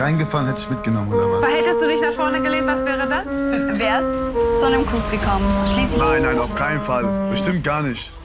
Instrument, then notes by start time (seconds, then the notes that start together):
bassoon
0.00 G#3
1.10 A#3
2.14 C4
3.24 C#4
3.79 C4
4.33 A#3
4.84 G#3
5.38 G3
5.89 D#3
6.48 G#3
7.00 G3